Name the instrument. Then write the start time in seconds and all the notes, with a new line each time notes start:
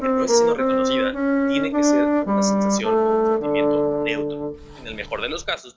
bassoon
0.00 C4
0.27 A#3
0.57 C4
1.12 C#4
1.72 D4
2.25 G3
2.83 A3
3.39 D3